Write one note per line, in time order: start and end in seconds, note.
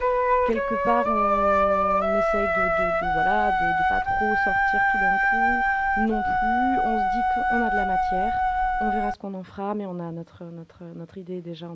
0.00 0.51 B4
0.54 1.04 C#5
1.04 2.01 D5
2.01 3.02 E5
3.02 4.04 F#5
4.04 6.08 G5
6.09 9.14 F#5